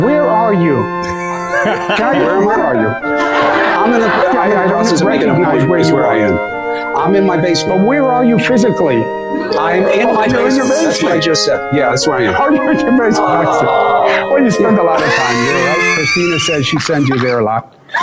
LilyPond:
<<
  \new Staff \with { instrumentName = "trumpet" } { \time 4/4 \tempo 4 = 120 a''1 | ais''4 a''8 g''8 f''4 g''4 | a''2 g''8 f''8 dis''8 f''8~ | f''2 g''2~ |
g''4 ais''2 gis''4~ | gis''2 dis''4 f''4 | fis''4 gis''4 fis''4 f''4 | dis''2 cis''4 c''4 | }
  \new Staff \with { instrumentName = "horn" } { \time 4/4 c''1 | d''4 e''4 d''4. c''8~ | c''2. g'4 | c''4 ais'2.~ |
ais'2. c''4~ | c''2. cis''4~ | cis''4 c''4 ais'8 c''8 cis''4~ | cis''4 c''4. ais'4 a'8 | }
  \new Staff \with { instrumentName = "trombone" } { \time 4/4 f'1~ | f'4 e'4 a'4 g'4 | f'2 dis'8 d'8 dis'4~ | dis'4 d'4 dis'2~ |
dis'1~ | dis'2 gis'2 | ais'4 dis'8 f'8 g'8 gis'8 ais'4 | dis'8 ais8 f'2. | }
  \new Staff \with { instrumentName = "tuba" } { \time 4/4 f2. f'4 | d'4 cis'4 d'4 e'4 | f'4 f4 c'4. ais8 | gis4 ais4 dis2~ |
dis4 g2 gis4~ | gis2. cis'8 c'8 | ais4 c'8 d'8 dis'4 ais8 gis8 | g4 a4 ais4 f4 | }
>>